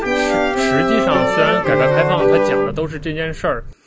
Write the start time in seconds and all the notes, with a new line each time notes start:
0.00 B3 D4 G4 G5
0.29 F5
0.54 C4 E5
1.09 F#3 A4 D5
1.35 A3
1.63 D3 D4 G4 C5
1.90 F#4
2.17 G3 G4 B4